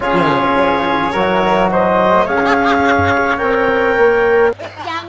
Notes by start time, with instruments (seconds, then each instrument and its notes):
0.00 bassoon C#4, trombone F4, flute G#4, clarinet C#5
1.12 bassoon F#3, trombone F#4, flute A#4
1.71 flute C5, clarinet D#5
2.24 bassoon C#4, trombone G#4, flute C#5, clarinet F5
3.37 bassoon C4, trombone A#4, clarinet G5
3.97 bassoon A#3